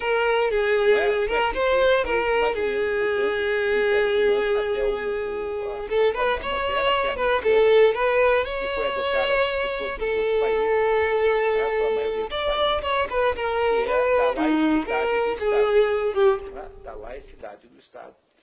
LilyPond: \new Staff \with { instrumentName = "violin" } { \time 4/4 \tempo 4 = 117 ais'4 gis'4. ais'8 c''4 | ais'4 gis'2.~ | gis'2.~ gis'8 a'8 | b'8 cis''4. b'8 a'4 b'8~ |
b'8 cis''2. a'8~ | a'1 | d''4 cis''8 b'8 ais'4 b'4 | dis'4 ais'4 gis'4. g'8 | }